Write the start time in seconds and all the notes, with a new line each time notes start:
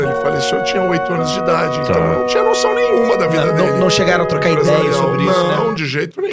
0.00 A#3 F#4 C#5 F#5
1.15 B3 B4 D#5
2.87 A#3
3.45 G#3 G#4
4.05 F#3
4.61 F3 C#5